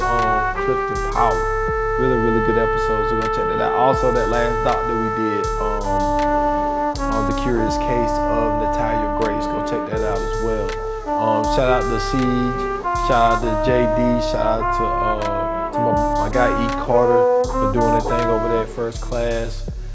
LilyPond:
\new Staff \with { instrumentName = "trombone" } { \time 4/4 \tempo 4 = 103 fis'4 g'4 a'2~ | a'1~ | a'2 d'2 | cis'4 d'2.~ |
d'4 a'2 d'4 | g'2 f'4 dis'4~ | dis'4 f'4 e'4 d'4 | cis'4 b4 c'8 d'8 e'4 | }